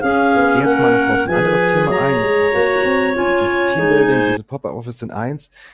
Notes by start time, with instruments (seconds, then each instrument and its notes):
0.00 tuba C#4, clarinet C#4 G#4 F5
0.35 tuba B3
0.63 tuba A#3, clarinet A#4 F#5
1.26 tuba F3, clarinet G#4 B4 G#5
1.88 tuba F#3, clarinet C#5 A#5
2.21 tuba G#3
2.51 tuba A#3, clarinet F#4
2.84 tuba C4
3.13 tuba C#4, clarinet F4 G#5
3.75 tuba G#3, clarinet D#4
4.07 clarinet C5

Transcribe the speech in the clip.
gehe jetzt mal noch auf ein anderes Thema ein, dieses, dieses Teambuilding, diese Pop-Up-Office in eins.